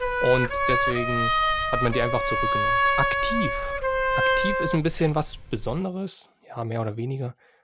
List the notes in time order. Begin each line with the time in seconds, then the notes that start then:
0.00 B4
0.49 C#5
0.94 D#5
1.91 C#5
3.81 C5